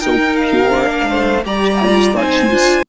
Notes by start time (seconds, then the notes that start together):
0.00 D#4 A#4 G5
0.36 F5
0.69 A#3 D4
1.08 A3 C5
1.44 G3 G4 D5 A#5
1.81 F4
2.14 C4 D#4 C5 G#5
2.49 D4 F4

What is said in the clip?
so pure and I just thought she was